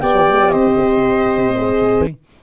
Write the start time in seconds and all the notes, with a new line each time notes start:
0.00 B3 G4 D5 G5
0.49 C4 C5 D#5
1.57 G#4